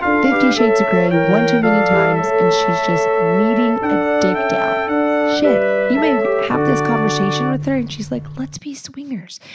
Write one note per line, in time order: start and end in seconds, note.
0.00 0.55 D4
0.00 0.27 F4
0.00 0.28 A4
0.00 0.55 F5
0.28 0.57 G4
0.28 0.55 B4
0.55 1.08 A3
0.55 1.11 A4
0.55 1.63 C#5
0.55 1.09 E5
1.08 1.62 E3
1.08 1.62 A#4
1.08 1.62 G5
1.62 1.89 F3
1.62 5.40 A4
1.62 2.17 D5
1.62 2.15 F5
1.91 2.18 G3
2.15 3.80 A3
2.15 3.79 C#5
2.15 3.77 E5
3.81 4.34 D4
3.81 4.33 D5
3.81 4.35 F#5
4.33 4.87 C#4
4.33 4.87 E5
4.33 4.88 G5
4.87 5.40 D4
4.87 5.98 D5
4.87 5.42 F#5
5.40 5.94 G3
5.40 5.95 B4
5.40 6.50 E5
5.95 6.50 A3
5.95 6.22 A4
5.95 6.50 C#5
6.23 6.50 G4
6.50 7.58 D3
6.50 7.59 F#4
6.50 7.58 A4
6.50 7.58 D5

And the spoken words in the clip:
Fifty Shades of Grey one too many times and she's just needing a dick down. Shit, you may have this conversation with her and she's like, let's be swingers.